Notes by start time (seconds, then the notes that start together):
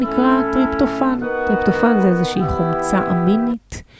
0.00 A2 C#4 E4 A4
1.18 D#3 B3 F#4 B4
2.34 E3 E4 G4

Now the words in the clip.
נקרא טריפטופן. טריפטופן זה איזושהי חומצה אמינית,